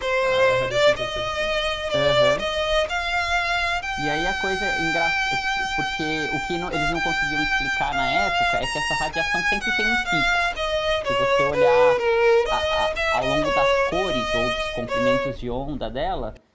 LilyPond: \new Staff \with { instrumentName = "violin" } { \time 4/4 \tempo 4 = 125 c''4. d''8 dis''2 | d''4 dis''4 f''2 | g''1~ | g''2 f''8 g''4.~ |
g''8 f''4. ais''4 gis''4 | fis''4 f''4 dis''4 cis''4 | b'4 ais'4 dis''4 e''8 dis''8 | cis''4 dis''2 cis''4 | }